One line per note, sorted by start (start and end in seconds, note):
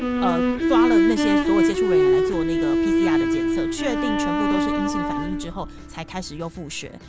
0.00 0.58 B3
0.60 1.16 E4
1.16 1.44 D4
1.44 1.73 E4
1.73 2.30 F#4
2.32 3.77 E4
3.77 5.50 D4